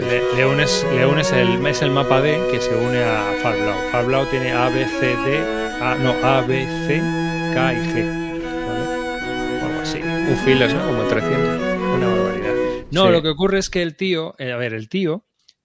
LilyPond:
<<
  \new Staff \with { instrumentName = "violin" } { \time 4/4 \tempo 4 = 150 dis''2 cis''2 | dis''2. fis''4~ | fis''2~ fis''16 gis''4.~ gis''16~ | gis''4~ gis''16 fis''2~ fis''8.~ |
fis''16 gis''2.~ gis''8.~ | gis''4 fis''2.~ | fis''4 gis''2 dis''4 | e''4 cis''8 b'8 cis''4 b'4 | }
  \new Staff \with { instrumentName = "violin" } { \time 4/4 b'2. ais'4 | b'1~ | b'1~ | b'16 cis''2 b'4.~ b'16~ |
b'1~ | b'1~ | b'2. fis'4 | gis'4 fis'2. | }
  \new Staff \with { instrumentName = "viola" } { \time 4/4 fis'4 gis'2 fis'4~ | fis'2. dis'4~ | dis'2~ dis'16 e'4.~ e'16~ | e'2~ e'16 dis'4.~ dis'16~ |
dis'16 e'2.~ e'8.~ | e'2. dis'4~ | dis'4 e'4 b8 cis'8 dis'8 cis'8 | b4. ais16 gis16 ais4 dis'4 | }
  \new Staff \with { instrumentName = "cello" } { \time 4/4 b8 ais8 gis8 fis8 e4 fis4 | b,2. b4~ | b2~ b16 e'4 dis'8.~ | dis'16 cis'4 a4 b4.~ b16~ |
b16 e2.~ e8.~ | e4 b2 b,4 | dis4 e8 fis8 gis8 a8 b4 | e4 fis2 b,4 | }
>>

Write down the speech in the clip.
le- eso es. le unes, le unes el, es el mapa D que se une a Falblau. Falblau tiene A, B, C, D, A, no, A, B, C, K y G, ¿vale? O algo así. Un filler, O sea, ¿no? Como el 300. Una barbaridad. No, Sí. lo que ocurre es que el tío, eh, a ver, el tío